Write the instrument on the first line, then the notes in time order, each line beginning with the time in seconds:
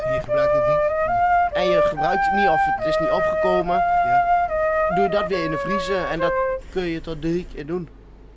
flute
0.00 D#5
0.27 D5
0.88 D#5
1.08 F5
1.51 D5
1.96 G5
2.78 D#5
3.64 F5
4.48 D#5
4.90 F5
5.08 D#5
5.31 C#5
6.18 C5